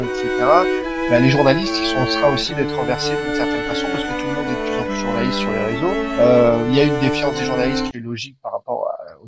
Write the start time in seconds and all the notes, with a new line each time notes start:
0.00 D#4 F#4 B4 F#5
0.83 E4 G#5
1.61 A3 C#5 G5
2.45 D3 D4 A4 F#5
3.25 D4
3.64 C#4
4.05 B3 B4
4.45 A3
4.87 G3 E5
5.68 A3 C#4 A4
6.47 D3 D4 F#5
7.33 C4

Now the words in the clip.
etc. Bah, les journalistes, ils sont en train aussi d'être renversés d'une certaine façon parce que tout le monde est de plus en plus journaliste sur les réseaux. Euh, il y a une défiance des journalistes qui est logique par rapport à- aux